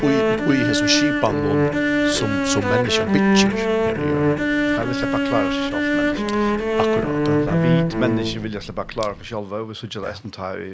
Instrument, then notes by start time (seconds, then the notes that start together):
cello
0.00 A3
0.39 D4
1.31 D3
1.72 D4
2.19 C#4
2.62 B3
2.87 A3
3.06 G3
3.51 A3
3.96 D3
4.37 D4
4.83 C#4
5.71 D4
6.16 G#3
6.59 A3
7.03 D3
7.49 E3
7.90 A2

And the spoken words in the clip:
och i hesson skipan någon som som människan bitcher här i hjörn. Det vill släppa klara sig själv människan. Akkurat. Ja. La vit människa vill jag släppa klara sig själv över så gillar resten ta